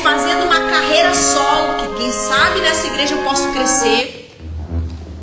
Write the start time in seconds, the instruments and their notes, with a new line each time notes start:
0.00 bassoon C#4, clarinet G#4, oboe C#5, flute F5
0.50 bassoon C4, oboe D#5, flute G#5
0.93 bassoon C#4, oboe C#5, flute F5
1.43 bassoon C#3
1.90 bassoon G#3, oboe C5, flute D#5
2.83 flute G#5
3.04 clarinet F#4
3.29 bassoon C#4, clarinet F4, oboe C#5
3.54 bassoon C4, clarinet D#4, flute G5
3.75 bassoon A#3, clarinet C#4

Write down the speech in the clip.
Fazendo uma carreira solo, que quem sabe nessa igreja eu posso crescer.